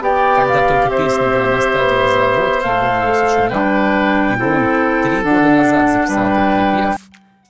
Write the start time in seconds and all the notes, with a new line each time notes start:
0.00 B3 G4 D5 G5
0.47 F5
0.88 C4 C5 E5
1.77 B3
2.61 A3 A4 F5
3.48 G3 D4 B4 G5
4.36 C4 E4 A4
5.22 D4 F#5
6.07 G3 B4 G5